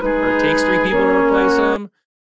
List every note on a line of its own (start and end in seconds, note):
0.00 0.89 G#3
0.00 0.88 D#4
0.00 1.32 G#4
0.00 0.88 B4
0.89 1.76 A#3
0.89 1.76 C#4
0.89 1.76 C#5
1.32 1.76 F#4